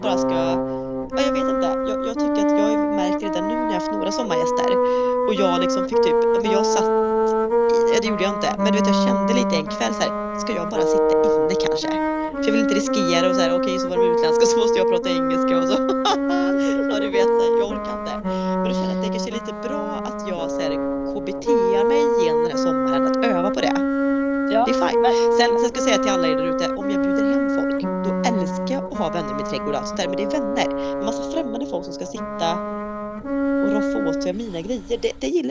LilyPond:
\new Staff \with { instrumentName = "bassoon" } { \time 4/4 \tempo 4 = 56 c4 c'4 d'4 dis'4 | b4 c'8 ais8 a4 ais8 gis8 | g4 gis4 dis4 dis'8 cis'8 | c'4 ais4 c'4 cis'4 |
ais8 gis8 fis4 gis4 cis4 | ais4 c'4 cis'4 c'16 ais8. | c'4 cis'4 fis4 gis4 | cis2 gis4 cis'4 | }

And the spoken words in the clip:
bara ska Ja, jag vet inte. Jag, jag tycker att jag har märkt redan nu när jag har haft några sommargäster och jag liksom fick typ, men jag satt, det gjorde jag inte, men du vet jag kände lite en kväll så här, ska jag bara sitta inne kanske? För jag vill inte riskera och så här, okej så var de utländska så måste jag prata engelska och så. ja du vet, så här, jag orkar inte. Men då känner jag att det kanske är lite bra att jag så här, KBTar mig igenom den här sommaren, att öva på det. Ja, Det är fine. men, Sen, sen ska jag säga till alla er där ute, om jag bjuder hem folk, då älskar jag att ha vänner i min trädgård och allt sånt där. Men det är vänner. Men massa främmande folk som ska sitta och roffa åt sig av mina grejer. Det, det gillar